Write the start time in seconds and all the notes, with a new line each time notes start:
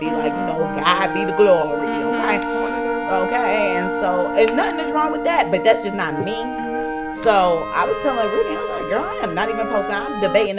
0.00 A#3 D4 A#4 F5
0.30 G#3
0.56 G3 D#4 G5
0.85 F3
1.12 D#3
1.65 A#3 D4 F5
6.07 D#4 G5
6.61 D#3
7.15 G#3 C5 D#5
7.72 G#4
9.35 C#4 C#5 F5
9.65 F#5
9.91 D#5 G#5
10.20 C4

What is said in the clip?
be like mm-hmm. you know god be the glory okay Hallelujah. Okay, and so and nothing is wrong with that, but that's just not me. So I was telling Brittany, I was like, girl, I am not even posting. I'm debating